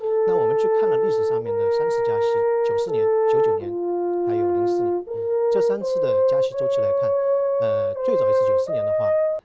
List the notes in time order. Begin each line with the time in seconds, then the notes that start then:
0.00 A4
1.45 A#4
2.88 A4
3.60 F4
5.07 A#4
5.80 C5
6.51 C#5
7.95 C5
8.66 D#5